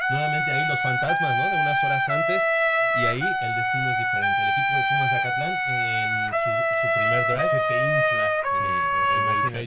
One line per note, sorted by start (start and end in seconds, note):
0.00 1.05 F#5
1.08 2.09 G5
2.09 3.14 E5
3.20 4.22 F#5
4.22 5.25 G5
5.25 6.30 F#5
6.31 7.36 E5
7.37 8.43 D#5
8.43 9.48 C#5